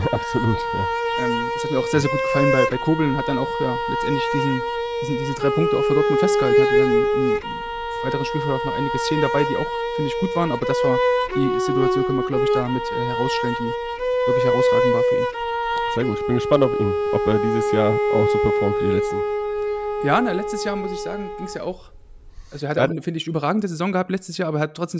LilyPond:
\new Staff \with { instrumentName = "violin" } { \time 4/4 \tempo 4 = 89 ais'2. c''4 | ais'1 | gis'2. ais'4~ | ais'2.~ ais'8. b'16~ |
b'8. fis'4. gis'8 ais'4~ ais'16~ | ais'8. b'2 ais'4 gis'16~ | gis'1~ | gis'1 | }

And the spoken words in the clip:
Absolut, ja. Ähm, das hat mir auch sehr, sehr gut gefallen bei, bei Kobel und hat dann auch ja, letztendlich diesen, diesen, diese drei Punkte auch für Dortmund festgehalten. Hatte dann im weiteren Spielverlauf noch einige Szenen dabei, die auch, finde ich, gut waren, aber das war die Situation, können wir, glaube ich, damit äh, herausstellen, die wirklich herausragend war für ihn. Sehr gut. Ich bin gespannt auf ihn, ob er dieses Jahr auch so performt wie die letzten. Ja, na, letztes Jahr, muss ich sagen, ging es ja auch. Also er hat eine, finde ich, überragende Saison gehabt letztes Jahr, aber er hat trotzdem